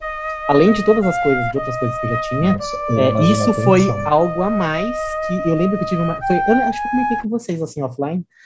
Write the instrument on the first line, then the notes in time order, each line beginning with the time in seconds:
flute
0.00 D#5
1.01 F5
1.54 D#5
2.58 D5
4.14 D#5
6.21 G5
6.70 G#5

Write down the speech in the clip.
além de todas as coisas, de outras coisas que eu já tinha, Nossa, é, isso foi algo a mais que eu lembro que eu tive uma, foi, eu acho que eu comentei com vocês assim offline,